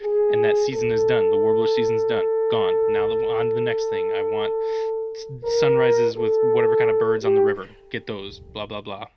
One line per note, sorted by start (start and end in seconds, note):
0.00 0.72 G#4
0.72 5.42 A4
5.42 6.14 A#4
6.15 7.22 A4
7.22 7.58 G4